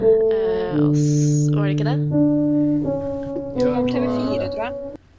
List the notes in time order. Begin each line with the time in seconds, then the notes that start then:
0.00 A3
0.70 D3
2.11 D4
2.84 C#4
3.55 B3
4.24 C#4